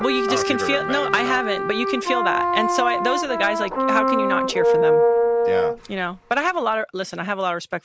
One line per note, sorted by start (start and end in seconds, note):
0.00 2.05 G4
2.05 3.28 F4
3.28 3.69 E4
3.74 4.53 C4
4.53 5.77 A#3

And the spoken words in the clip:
well you just can feel no I not. haven't but you can feel that and so I, those are the guys like how can you not cheer for them Yeah. you know but I have a lot of listen I have a lot of respect